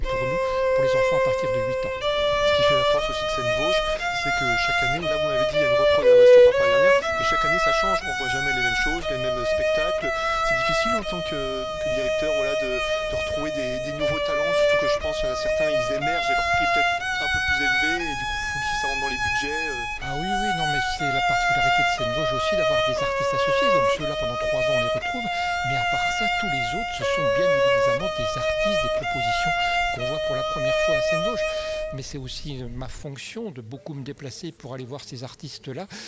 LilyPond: \new Staff \with { instrumentName = "violin" } { \time 4/4 \tempo 4 = 60 c''2 d''4 dis''4 | f''4 dis''8 d''8 b'8 cis''8 e''4 | fis''4 dis''4 e''4 dis''4~ | dis''2 d''4 dis''4 |
f''4 fis''4 gis''2 | fis''4 f''4 dis''4 cis''4 | dis''4 f''2 cis''4 | dis''4 f''4 dis''2 | }